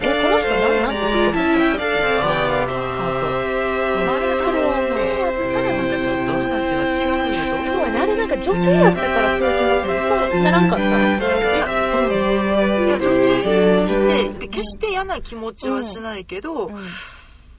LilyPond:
<<
  \new Staff \with { instrumentName = "violin" } { \time 4/4 \tempo 4 = 134 f''2 ais''4 a''8 g''8 | f''4 g''8 f''8 e''2~ | e''1~ | e''16 g''2.~ g''8.~ |
g''2. a''4 | g''4 f''4 e''4 a''4 | g''4 f''4 e''4 d''4~ | d''4 c''4 d''4 b'4 | }
  \new Staff \with { instrumentName = "violin" } { \time 4/4 d''4 c''4 d''4 e''4 | d''2 c''2~ | c''1~ | c''1~ |
c''2.~ c''8 d''8 | e''4 d''4 c''2 | b'4 c''8 d''8 e''8 c''4. | b'4 g'4 a'4 g'4 | }
  \new Staff \with { instrumentName = "viola" } { \time 4/4 a'2 g'8 f'8 e'4 | a'4 g'2.~ | g'1 | e'1~ |
e'2. f'4 | g'2. f'8 e'8 | d'4 a'4 g'2~ | g'8 f'8 e'4 d'2 | }
  \new Staff \with { instrumentName = "cello" } { \time 4/4 d'4 a4 gis4 cis'4 | d'8 c'8 b4 c'2~ | c'1 | c2~ c8 c'4.~ |
c'2. f4 | c'4 b4 c'4 f4 | g4 a8 b8 c'4 g4~ | g4 c4 fis4 g4 | }
>>